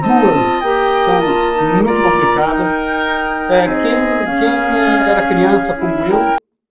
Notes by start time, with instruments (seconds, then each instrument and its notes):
0.00 bassoon C4, clarinet D#4, oboe D#5, flute A5
0.33 clarinet F4
0.60 bassoon A#3, clarinet G4, flute G5
1.20 clarinet F4, flute A5
1.54 clarinet D#4
1.84 clarinet F4, oboe D5, flute A#5
2.41 clarinet D#4, bassoon D#4, oboe A#4, flute G5
3.63 bassoon C4, oboe G#4, flute D#5
4.25 clarinet C#4, bassoon C#4, flute F5
5.76 clarinet E4, flute E5
6.08 oboe A#4, flute G5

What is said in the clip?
duas são muito complicadas. É, quem, quem era criança como eu,